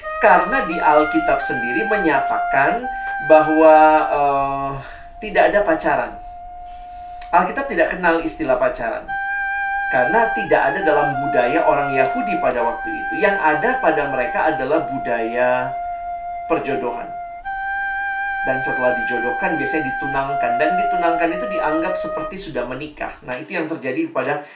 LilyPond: \new Staff \with { instrumentName = "flute" } { \time 4/4 \tempo 4 = 86 dis''4 f''4 g''4 f''4 | g''2 f''2~ | f''1~ | f''4 g''2 gis''8 g''8 |
f''2 g''2~ | g''4 f''2.~ | f''4 g''2.~ | g''4 f''4. dis''4. | }